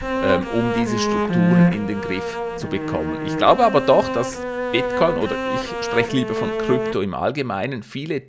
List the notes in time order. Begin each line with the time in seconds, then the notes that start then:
0.01 C4
0.42 A#3
0.85 G#3
1.28 F3
1.74 A#3
2.60 D#3
3.46 C4
4.33 B3
5.25 C4
5.65 A#3
6.08 A3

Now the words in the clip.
ähm, um diese Strukturen in den Griff zu bekommen. Ich glaube aber doch, dass Bitcoin oder ich spreche lieber von Krypto im Allgemeinen, viele